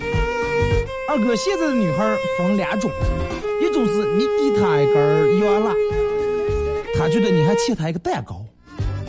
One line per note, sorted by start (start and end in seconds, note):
0.00 0.85 A#4
0.86 3.41 C5
3.41 6.84 G#4
6.86 7.71 A#4